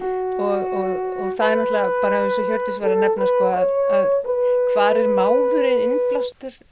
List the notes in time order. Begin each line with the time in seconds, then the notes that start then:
0.00 F#4
1.39 B4
2.82 A4
3.17 B4
3.53 C#5
4.24 B4